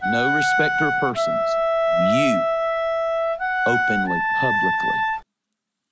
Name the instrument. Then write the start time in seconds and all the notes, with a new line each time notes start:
clarinet
0.00 F#5
1.14 E5
3.38 F#5
4.06 A5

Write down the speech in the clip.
No respecter of persons. You openly, publicly.